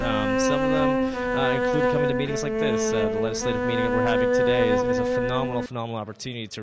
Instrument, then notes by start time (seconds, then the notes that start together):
cello
0.00 C4
1.13 B3
2.27 A3
3.40 B3